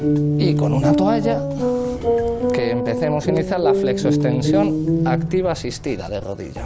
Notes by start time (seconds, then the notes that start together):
0.00 D3
0.81 D4
1.20 C#4
1.59 B3
2.03 A#3
2.40 B3
3.25 F#3
3.62 G3
4.01 D3
4.44 D#3
4.83 E3